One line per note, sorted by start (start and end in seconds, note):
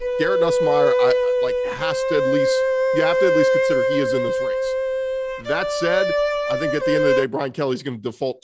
0.00 1.79 B4
1.79 5.42 C5
5.45 6.80 D5
6.80 7.24 C5